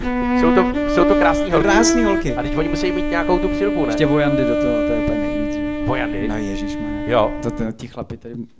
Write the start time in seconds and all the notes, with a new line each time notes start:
0.02 B3
0.74 D4
1.50 E4
2.26 D4